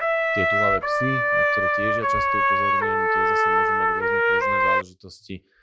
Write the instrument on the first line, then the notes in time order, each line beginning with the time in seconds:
trumpet
0.00 E5
0.81 D5
2.02 C#5
2.81 A4
4.01 A#4
4.41 C5